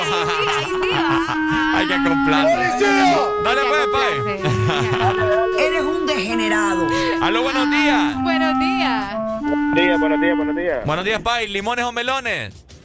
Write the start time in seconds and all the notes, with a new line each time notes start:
0.00 G#4
0.66 F#4
0.93 E4
1.28 D#4
1.87 C#4
2.52 B3
2.80 C#4
3.12 G#4
4.38 F#4
6.28 E4
7.51 D4
8.12 C4
9.09 A3
9.40 D4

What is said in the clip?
Ay, ahí sí, ahí sí va. Hay que acoplarse. Dale Hay que pues, pai. acoplarse. Eres un degenerado. Aló, buenos días. Buenos días. Buenos días, buenos días, buenos días. Buenos días, pai. ¿Limones o melones?